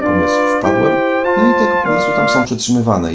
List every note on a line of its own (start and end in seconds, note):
0.00 0.61 D4
0.00 0.61 F4
0.00 0.63 B4
0.00 0.62 D5
0.61 1.23 E4
0.61 1.23 G4
0.61 1.85 C5
0.61 1.24 G5
1.23 1.83 F4
1.23 2.45 F4
1.23 1.84 A5
1.83 2.45 A#3
1.83 2.45 D5
1.83 2.45 F5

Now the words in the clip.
pomysł wpadłem. No i te pomysły tam są przetrzymywane